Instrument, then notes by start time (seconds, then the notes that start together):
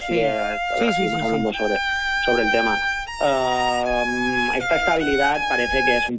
violin
0.00 F5
1.52 G5
3.07 A#5
3.85 G#5
4.60 F5
5.00 F#5
5.34 G#5